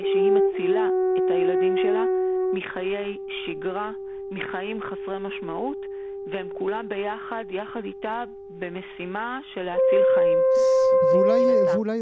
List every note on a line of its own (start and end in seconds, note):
0.00 0.52 G4
0.52 2.62 F#4
2.62 9.72 G4
9.74 11.84 C5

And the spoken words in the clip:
שהיא מצילה את הילדים שלה מחיי שגרה, מחיים חסרי משמעות, והם כולם ביחד, יחד איתה, במשימה של להציל חיים. ואולי, ואולי